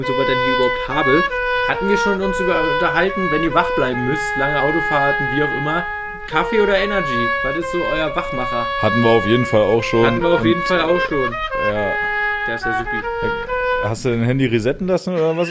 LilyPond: \new Staff \with { instrumentName = "oboe" } { \time 4/4 \tempo 4 = 138 b'2 cis''4 b'4 | ais'4 b'2 cis''4 | b'4 gis'2.~ | gis'2~ gis'8 ais'4 cis''8~ |
cis''4. c''4 cis''4.~ | cis''2~ cis''8 c''4 ais'8 | cis''4 c''8 cis''8 dis''8 c''8 gis'4~ | gis'4 fis'8 gis'8 ais'4 b'4 | }